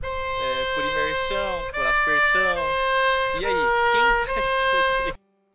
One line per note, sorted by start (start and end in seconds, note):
0.02 1.72 C5
1.72 2.55 D5
2.55 3.41 C5
3.43 4.27 A#4
4.27 5.12 C5